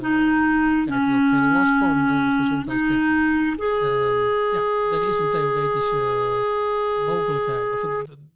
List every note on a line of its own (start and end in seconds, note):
0.00 0.87 D#4
0.87 2.66 C#4
2.66 3.56 D#4
3.58 8.06 G#4